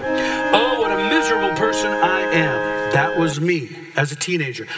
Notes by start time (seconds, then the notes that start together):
0.00 C4 D#4 C5 G#5
0.41 D4
0.81 D#4 A#4 G5
1.57 G#3 C5 G#5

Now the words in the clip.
Oh, what a miserable person I am. That was me as a teenager.